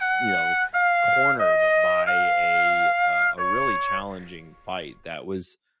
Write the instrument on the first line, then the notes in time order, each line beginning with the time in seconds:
trumpet
0.00 F#5
0.73 F5
1.38 D#5
2.06 F5
3.37 C#5